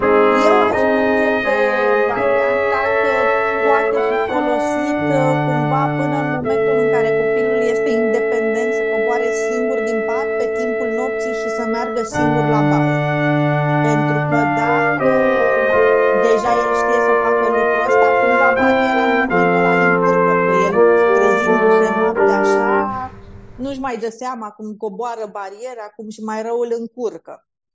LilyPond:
<<
  \new Staff \with { instrumentName = "trumpet" } { \time 4/4 \tempo 4 = 84 gis'4 dis''2 e''4~ | e''4. fis''16 g''16 fis''2~ | fis''4 e''2.~ | e''1~ |
e''4 fis''2. | f''4 dis''2 d''4~ | d''8 dis''8 f''4 g''4 f''4 | c''4 d''2 ais'4 | }
  \new Staff \with { instrumentName = "horn" } { \time 4/4 dis'4 gis'4 c''4 cis''4~ | cis''2 a'2~ | a'1~ | a'1~ |
a'1~ | a'8 ais'8 c''2 ais'4~ | ais'4 c''4. ais'8 a'4~ | a'4 f'8 g'8 a'4 g'4 | }
  \new Staff \with { instrumentName = "trombone" } { \time 4/4 c'4 dis'4 gis'2 | a'4. e'8 d'2~ | d'4 cis'2.~ | cis'1~ |
cis'4 d'2.~ | d'4 g'4 f'2~ | f'2 e'4 c'4~ | c'4 ais4 a4 d'4 | }
  \new Staff \with { instrumentName = "tuba" } { \time 4/4 gis4 c'4 gis4 cis'4~ | cis'4 a4 d'4 d4~ | d4 a2.~ | a1~ |
a4 d2. | d'4 c'8 ais8 a4 ais4~ | ais4 a8 ais8 c'4 f4~ | f4 ais4 fis4 g4 | }
>>